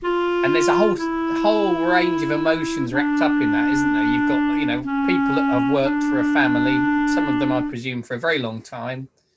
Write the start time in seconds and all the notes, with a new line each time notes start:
0.02 F4
0.96 E4
2.91 D4
4.83 C#4
5.81 D4